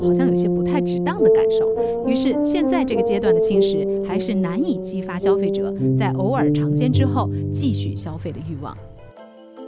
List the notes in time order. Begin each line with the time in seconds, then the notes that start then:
0.00 F3
1.18 A3
1.76 A#3
2.04 C4
2.32 D4
2.61 C4
2.94 A#3
3.23 A3
3.52 G3
4.08 F#3
5.21 G3
5.78 C3
6.35 D3
6.92 G2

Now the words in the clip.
好像有些不太值当的感受，于是现在这个阶段的轻食还是难以激发消费者在偶尔尝鲜之后继续消费的欲望。